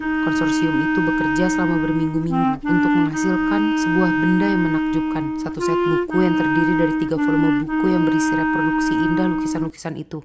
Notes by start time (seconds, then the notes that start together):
0.00 D#4
2.29 C4
2.62 D4
3.10 D#4
5.57 F4
6.07 D#4
7.14 D4
7.65 D#4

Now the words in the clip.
Konsorsium itu bekerja selama berminggu-minggu untuk menghasilkan sebuah benda yang menakjubkan. Satu set buku yang terdiri dari tiga volume buku yang berisi reproduksi indah lukisan-lukisan itu